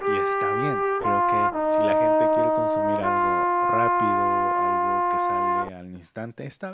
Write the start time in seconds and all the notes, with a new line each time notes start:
0.00 G4
1.03 F4
1.52 D#4
3.02 F4